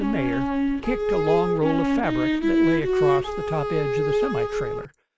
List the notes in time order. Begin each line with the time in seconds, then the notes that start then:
0.00 C#4
0.83 G#4
1.61 C#4
2.04 D#4
2.41 E4
2.82 F#4
3.23 G#4